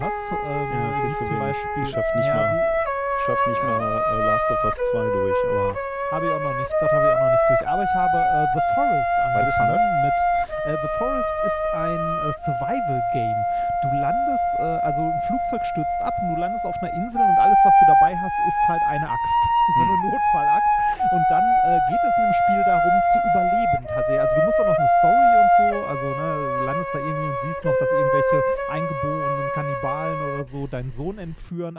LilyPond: \new Staff \with { instrumentName = "flute" } { \time 4/4 \tempo 4 = 63 gis'2 e''4 cis''4 | dis''4 b'4 cis''4 dis''8 e''8 | fis''4 f''2 dis''4~ | dis''4 f''2.~ |
f''2 g''4 gis''4 | ais''4 gis''4 fis''4 f''4~ | f''4 dis''4 f''4 cis''4~ | cis''4 c''4 cis''2 | }